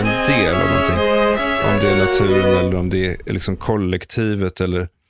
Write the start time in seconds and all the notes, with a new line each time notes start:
0.00 C4 G#4 D#5 G#5
0.49 C#4 C#5 E5
0.92 G#3 C5 D#5
1.35 C#4 C#5 E5
1.62 B3
1.81 A#3 F#4 F#5
2.26 B3 B4 D#5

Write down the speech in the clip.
en del av någonting. Om det är naturen eller om det är liksom kollektivet eller